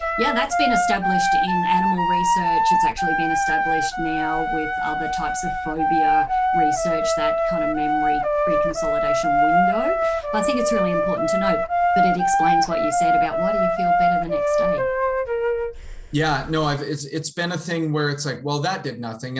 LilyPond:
\new Staff \with { instrumentName = "flute" } { \time 4/4 \tempo 4 = 122 e''4 f''4 g''4 a''4 | ais''4 a''4 g''2 | fis''2.~ fis''8. g''16~ | g''8. fis''4 e''2 fis''16~ |
fis''8. d''4 e''4 f''4 e''16~ | e''8. d''2 e''4 f''16~ | f''8. g''4 e''8 f''8. e''4 | f''4 d''4 c''4 ais'4 | }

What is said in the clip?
yeah, that's been established in animal research. It's actually been established now with other types of phobia research, that kind of memory reconsolidation window. But I think it's really important to note. But it explains what you said about why do you feel better the next day. Yeah, no, I've it's it's been a thing where it's like, well, that did nothing,